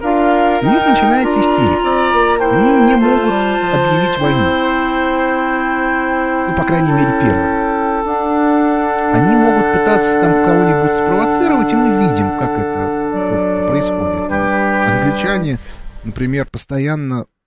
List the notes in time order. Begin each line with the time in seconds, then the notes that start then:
0.00 D4 F4 A#4 F5
0.61 D#4 G5
1.20 D4 F4 A#5
1.83 C4 D5
2.12 A#3
2.39 E4 C5 G5
2.99 A3 F4 A5
3.28 G3
3.60 F3
4.18 C4 E4 G5
6.86 C#4 A4
8.04 D4 F#5
9.24 D3
13.11 F#3 D5
14.28 G3 G4 B4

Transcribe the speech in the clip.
И у них начинается истерика. Они не могут объявить войну ну, по крайней мере, первыми. Они могут пытаться там кого-нибудь спровоцировать, и мы видим, как это э, происходит. Там англичане, например, постоянно